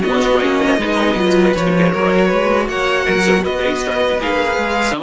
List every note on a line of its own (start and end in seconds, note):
0.00 0.41 B3
0.00 0.76 F#4
0.00 1.54 D#5
0.41 0.77 A#3
0.41 0.79 C#4
0.77 1.15 G#3
0.77 1.17 D#4
0.77 1.92 B4
1.15 1.53 F#3
1.15 1.55 F4
1.54 1.94 F3
1.54 4.19 F#4
1.54 2.68 C#5
1.92 2.32 F#3
1.92 2.27 A#4
2.27 2.68 G#3
2.27 2.65 B4
2.68 3.06 A#3
2.68 3.04 C#5
2.68 3.44 F#5
3.04 3.44 F#3
3.04 3.42 A#4
3.44 4.20 B3
3.44 4.94 B4
3.44 4.20 D#5
4.19 4.57 A#3
4.19 4.94 G#4
4.19 4.94 F5
4.57 4.94 G#3